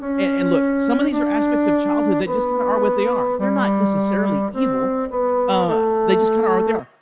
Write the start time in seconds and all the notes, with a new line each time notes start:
0.00 C#4
1.11 D4
2.26 B3
3.38 G3
4.52 C4
5.10 B3
5.66 A3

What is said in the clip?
And, and look, some of these are aspects of childhood that just kind of are what they are. They're not necessarily evil, uh, they just kind of are what they are.